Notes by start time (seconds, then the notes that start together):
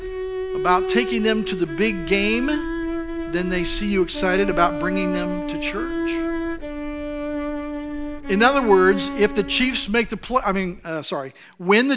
0.00 F#4
1.66 E4
4.12 D4
5.76 E4
6.60 D4
8.22 C#4